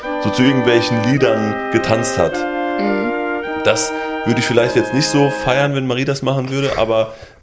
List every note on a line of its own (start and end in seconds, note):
0.00 1.13 B3
0.00 1.16 D4
0.00 1.16 D5
0.00 1.15 G5
1.16 2.30 C4
1.16 2.28 G4
1.16 2.85 C5
1.16 2.29 D#5
2.28 3.43 D4
2.28 3.41 F4
2.28 3.42 F5
2.85 4.54 A#4
3.42 5.68 D#4
3.42 4.58 D#4
3.42 4.55 G5
4.56 5.68 G#3
4.56 5.68 C5
4.56 5.68 G#5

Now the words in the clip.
so zu irgendwelchen Liedern getanzt hat. Das würde ich vielleicht jetzt nicht so feiern, wenn Marie das machen würde, aber